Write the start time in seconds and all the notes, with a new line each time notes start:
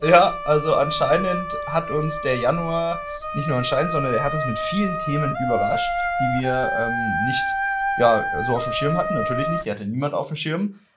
0.00 D5
3.20 D#5
5.33 F5
6.41 G5
8.55 D#5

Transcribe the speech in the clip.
Ja, also anscheinend hat uns der Januar, nicht nur anscheinend, sondern er hat uns mit vielen Themen überrascht, die wir ähm, nicht ja, so auf dem Schirm hatten. Natürlich nicht, die hatte niemand auf dem Schirm.